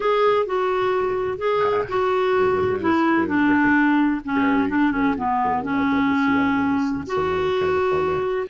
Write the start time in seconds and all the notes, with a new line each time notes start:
0.00 G#4
0.46 F#4
1.37 G#4
1.88 F#4
2.80 E4
3.27 D4
4.24 C#4
4.69 D4
4.91 C#4
5.17 B3
5.63 C#4
7.06 F#4